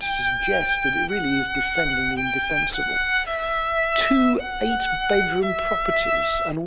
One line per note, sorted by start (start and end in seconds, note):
0.00 1.09 G5
1.09 2.16 F#5
2.16 2.71 G5
2.73 3.26 F#5
3.26 4.35 E5
4.39 5.41 F#5
5.41 6.51 E5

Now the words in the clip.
to suggest that it really is defending the indefensible two eight bedroom properties and